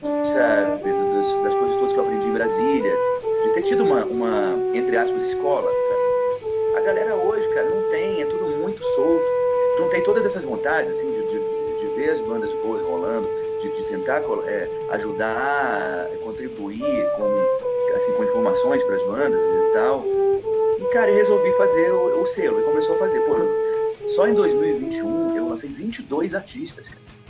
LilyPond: \new Staff \with { instrumentName = "horn" } { \time 4/4 \tempo 4 = 75 d'4 g'2 a'8 b'8 | a'8 g'8 fis'2 b'4 | a'2. b'4~ | b'4 a'2.~ |
a'1~ | a'4 d''8 c''8 b'2 | a'4 g'8 a'8 b'2 | a'2 gis'4 e'4 | }